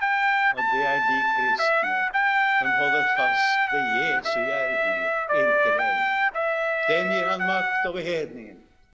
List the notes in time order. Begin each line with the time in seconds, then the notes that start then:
0.00 G5
0.56 A5
1.58 E5
1.83 F#5
2.13 G5
2.64 F#5
3.16 G5
3.67 F#5
4.24 E5
5.28 D5
5.78 G5
6.33 E5
7.38 F#5